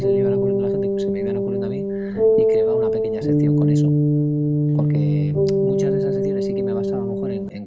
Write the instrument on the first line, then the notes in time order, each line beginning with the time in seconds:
tuba
0.00 G3
2.16 A3
3.21 D3
5.34 G3